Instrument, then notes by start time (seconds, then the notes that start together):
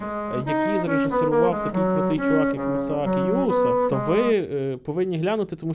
bassoon
0.00 G#3
0.46 D#4
0.86 C#4
1.10 B3
1.30 A#3
1.50 G#3
1.72 F#3
2.16 C#4
2.54 C#3
3.04 F#3
3.47 B3
3.90 G#3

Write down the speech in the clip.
е, який зрежисерував такий крутий чувак, як Масаакі Юаса, то ви е, повинні глянути, тому